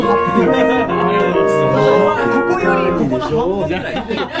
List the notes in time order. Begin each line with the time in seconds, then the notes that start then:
0.00 A#3 F4 A#4 C#5
0.45 C4 D#4 D#5
0.87 F3 F4 G#4 C#5
1.13 C5
1.30 G3 D#4 A#4 C#5
1.74 G#3 G#4 C5
2.15 A#3 C#4 F4 A#4
2.59 F3 C4 G#4